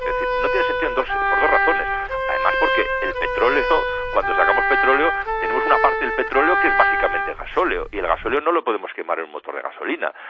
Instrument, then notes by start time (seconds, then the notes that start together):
oboe
0.00 B4
1.07 G4
2.09 C5
3.14 B4
4.21 G4
5.25 A4
6.32 G4